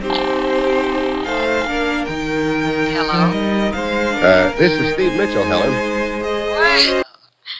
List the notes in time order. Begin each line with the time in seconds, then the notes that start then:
0.00 C4 D#4 G4 C5
1.23 A3 C5 F5
1.65 A#3 D4 A#4
2.05 D#3 D#4 G5
3.12 F3
3.31 G3 D#5
3.72 G#3 C5 F5
4.11 A#3 D4 A#4
4.56 D#3 D#4 G5
4.98 G#3 C5 G#5
6.20 G#4 D#5
6.61 C#4 C#5 F5
6.83 F#4 C5 D#5